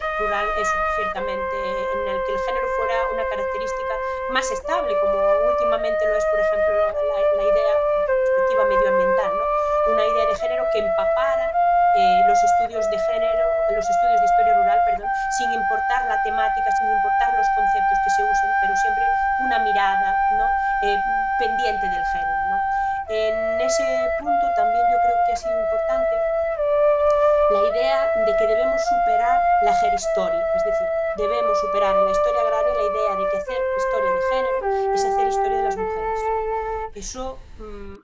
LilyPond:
\new Staff \with { instrumentName = "flute" } { \time 4/4 \tempo 4 = 52 dis''4 c''2. | d''4 dis''4 d''4 c''4 | d''4 e''4 f''4 e''4 | f''4 g''2.~ |
g''1 | e''4 f''4 e''4 d''4 | e''4 f''4 e''4 d''4~ | d''4 c''4 g'4 a'4 | }